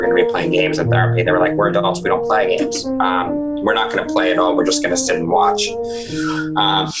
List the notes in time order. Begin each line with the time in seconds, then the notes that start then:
0.02 A#3
0.39 D#3
0.83 A#2
1.25 D#3
1.61 F3
2.03 A#3
2.83 C4
3.26 D4
3.65 A#3
4.05 D#4
4.45 D4
4.88 C4
5.07 A#3
5.27 G#3
5.66 A#3
6.08 D#3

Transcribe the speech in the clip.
going to be playing games in therapy, they were like, "We're adults, we don't play games. Um, we're not going to play at all. We're just going to sit and watch." Um,